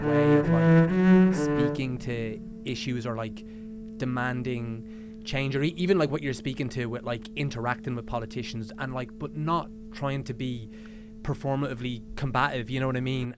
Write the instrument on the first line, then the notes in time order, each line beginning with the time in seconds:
cello
0.00 D3
0.46 E3
0.88 F#3
1.36 D3
1.75 A3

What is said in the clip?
way of like speaking to issues or like demanding change or even like what you're speaking to with like interacting with politicians and like but not trying to be performatively combative you know what i mean?